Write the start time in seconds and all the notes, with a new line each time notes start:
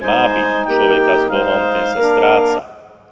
0.00 G#3 D#4 C5 G#5
0.64 A#3 G4 G5
1.29 G#3 C5 F5
1.95 A#3 D4 A#4